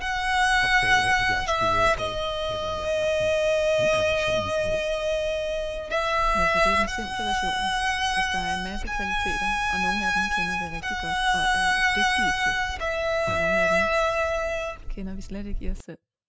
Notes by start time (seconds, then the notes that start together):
0.00 F#5
1.47 E5
1.98 D#5
5.89 E5
6.87 F#5
8.86 G#5
10.82 F#5
12.80 E5